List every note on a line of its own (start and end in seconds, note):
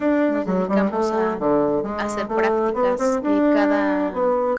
0.00 0.45 D4
0.46 0.68 F#3
0.68 0.90 G3
0.90 1.36 A3
1.39 1.82 D3
1.82 2.28 G#3
2.28 2.73 A3
2.73 2.96 B3
2.98 3.21 C4
3.22 4.13 D4
4.13 4.57 B3